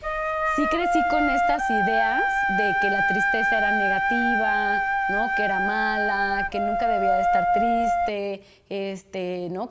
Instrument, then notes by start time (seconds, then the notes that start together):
flute
0.01 D#5
0.79 F5
1.57 G5
6.51 F5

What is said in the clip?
sí crecí con estas ideas de que la tristeza era negativa, ¿no? que era mala, que nunca debía de estar triste, este, ¿no?